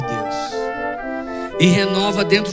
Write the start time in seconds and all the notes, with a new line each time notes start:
0.00 A#3 D4 D5 G5
0.24 E5
0.50 A3 C4 A4 F5
0.73 B3 D4
0.97 C4 E4 G4 E5
1.25 F4 A4
1.49 G3 G4 B4 D5
1.77 F3
2.01 E3 G#4 E5
2.27 D5